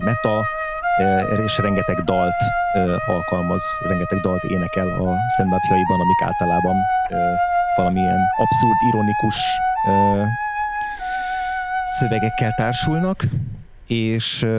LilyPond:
\new Staff \with { instrumentName = "flute" } { \time 4/4 \tempo 4 = 146 dis''2 f''8 fis''8 dis''4~ | dis''4 f''2 dis''4~ | dis''1~ | dis''16 fis''4 gis''4 ais''4 gis''8.~ |
gis''16 fis''4 f''2 fis''8.~ | fis''16 a''4. gis''4 fis''4 a''16~ | a''8. gis''2 fis''4~ fis''16~ | fis''1 | }